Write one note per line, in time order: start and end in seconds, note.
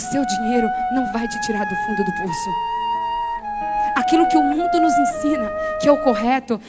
0.00 1.12 F#5
1.12 2.26 G#5
2.26 3.41 A#5
3.41 3.96 G#5
3.96 4.54 F#5
4.57 5.11 F5
5.11 6.25 D#5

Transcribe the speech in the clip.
seu dinheiro não vai te tirar do fundo do poço. Aquilo que o mundo nos ensina que é o correto,